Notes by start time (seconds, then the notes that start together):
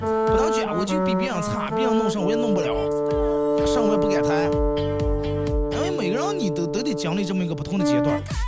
0.00 A3
0.65 G#3
0.87 F#3
1.30 G#3
1.69 A3
2.16 D3
7.76 D4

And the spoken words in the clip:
不能觉我就比别人差，别人弄上我也弄不了。上我也不敢谈，因为每个人你都都得经历这么一个不同的阶段，